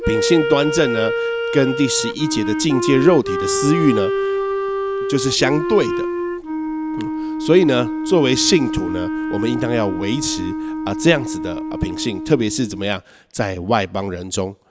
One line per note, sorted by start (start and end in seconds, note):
0.00 2.14 A#4
2.15 2.66 D#4
2.66 3.20 F4
3.23 5.37 G4
5.37 6.41 F4
6.41 12.84 D#4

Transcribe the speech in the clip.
品性端正呢？跟第十一节的境界肉体的私欲呢，就是相对的。嗯，所以呢，作为信徒呢，我们应当要维持啊这样子的啊品性，特别是怎么样在外邦人中。